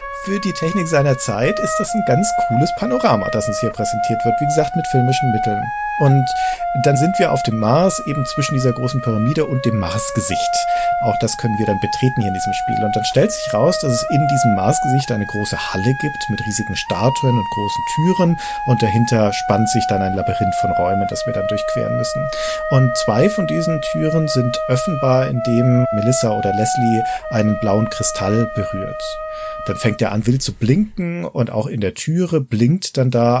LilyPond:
\new Staff \with { instrumentName = "flute" } { \time 4/4 \tempo 4 = 64 cis''4. dis''8 f''4 dis''4 | f''4 fis''4 gis''8 fis''8 f''4 | dis''2 cis''4 f''4 | gis''4 fis''4 dis''4 f''8 fis''8 |
gis''2 ais''4. gis''8~ | gis''8 fis''4 f''4 dis''4.~ | dis''2. e''4 | fis''4 dis''2. | }